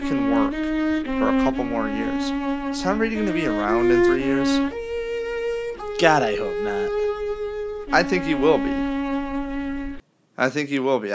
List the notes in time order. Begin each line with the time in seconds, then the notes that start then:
0.00 C#4
0.52 D#4
1.05 C4
1.54 C#4
3.15 D#4
3.67 F4
4.19 C#4
4.70 A#4
5.78 G#4
7.87 C#4